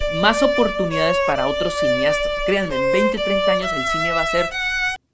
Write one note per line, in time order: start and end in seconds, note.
0.00 0.90 D5
0.90 1.35 C#5
1.35 2.69 D5
2.69 3.15 C5
3.17 3.62 D5
3.62 4.51 E5
4.51 4.96 F#5